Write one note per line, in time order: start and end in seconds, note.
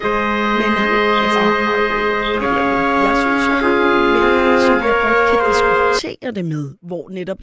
0.00 2.39 G#3
0.00 3.58 G#4
0.00 2.40 C5
0.00 2.40 D#5
2.39 4.19 C#4
2.39 3.60 C#5
2.39 5.99 F5
3.61 4.81 F4
3.61 4.81 G#4
4.20 4.79 C4
4.79 5.99 A#3
4.79 5.42 A#4
4.79 5.40 C#5
5.40 5.99 G#4
5.40 5.99 C5